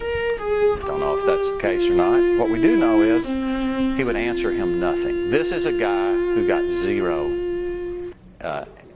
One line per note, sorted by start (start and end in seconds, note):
0.00 0.38 A#4
0.38 0.79 G#4
0.81 1.62 G4
1.63 2.44 F4
2.44 3.24 E4
3.24 4.05 C4
4.07 8.12 F4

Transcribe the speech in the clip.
Don't know if that's the case or not. What we do know is he would answer him nothing. This is a guy who got zero, uh,